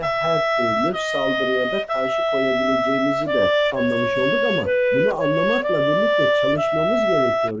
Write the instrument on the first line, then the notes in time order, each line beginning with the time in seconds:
clarinet
0.01 E5
0.92 D#5
1.87 E5
3.26 D5
3.74 C#5
4.64 B4
5.17 C#5
5.63 D5
6.56 E5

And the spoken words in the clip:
her türlü saldırıya da karşı koyabileceğimizi de anlamış olduk ama bunu anlamakla birlikte çalışmamız gerekiyor.